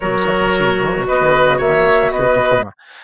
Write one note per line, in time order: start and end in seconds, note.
0.00 1.07 F#3
0.00 2.63 F#4
0.00 1.06 A#4
0.00 1.05 C#5
1.06 1.59 B3
1.06 1.57 B4
1.06 1.59 D#5
1.57 2.11 A#3
1.57 2.10 C#5
1.57 2.11 E5
2.11 2.63 B3
2.11 2.63 B4
2.11 2.63 D#5